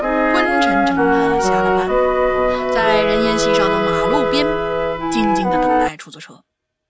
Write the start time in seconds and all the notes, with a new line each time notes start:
0.00 C4 D#4 G#4 D#5
0.45 C#4 F5
0.95 A#3 F#4 F#5
1.37 F#3 F#4 A#4
1.86 B3 B4 D#5
2.33 B2
2.57 E5
2.78 E3 G#4
4.97 E4 G#5
5.42 B3 D#4 F#5
5.67 A4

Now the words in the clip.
昏沉沉的下了班，在人烟稀少的马路边。静静的等待出租车，